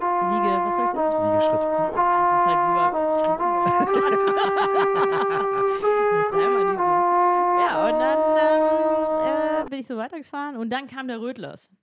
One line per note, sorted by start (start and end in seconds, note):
0.00 0.95 F4
0.95 1.92 D#4
1.96 2.92 F4
2.92 3.39 D#4
3.39 3.86 F4
3.86 5.80 G4
5.82 6.30 G#4
6.31 6.77 G4
6.77 7.72 F4
7.72 9.66 D#4